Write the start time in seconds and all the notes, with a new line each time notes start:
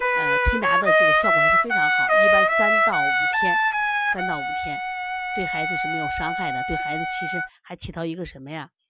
0.00 B4
0.61 C#5
0.84 D#5
1.23 E5
1.69 F#5
2.09 D#5
2.48 E5
2.92 F#5
3.33 A5
3.73 G#5
4.17 F#5